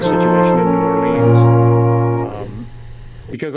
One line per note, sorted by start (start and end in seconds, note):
0.00 1.15 F3
0.00 0.58 D#4
0.00 1.15 A4
0.00 0.56 C5
0.56 2.32 C#4
0.56 2.29 A#4
1.15 2.31 A#2
1.15 2.33 F4